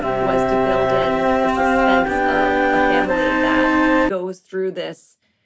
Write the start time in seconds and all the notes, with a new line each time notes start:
0.00 C3 C4 G4 E5
1.03 C4
1.54 F5
2.04 B3 D4 G5
3.04 C4 D#4 C5 A5